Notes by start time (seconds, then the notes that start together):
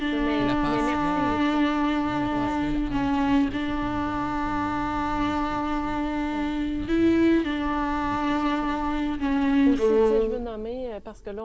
0.00 D4
2.90 C#4
3.53 D4
6.88 E4
7.44 D4
9.19 C#4
9.78 A3